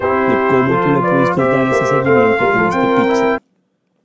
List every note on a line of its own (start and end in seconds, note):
0.00 0.67 C4
0.00 0.71 E4
0.00 0.67 G4
0.00 1.01 C5
0.67 1.36 F3
0.67 1.39 F4
0.67 1.01 A4
1.02 1.35 B4
1.02 1.36 D5
1.35 1.71 C4
1.35 2.05 G4
1.35 2.37 C5
1.35 2.05 E5
1.71 2.04 A#3
2.04 2.38 A3
2.04 2.38 C4
2.04 2.70 F5
2.37 2.55 G3
2.37 3.06 F4
2.37 2.54 A#4
2.55 2.72 F3
2.55 2.73 A4
2.70 3.38 C4
2.70 3.38 A#4
2.70 3.38 G5
3.08 3.38 E4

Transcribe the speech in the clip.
de cómo tú le pudiste dar ese seguimiento con este pixel.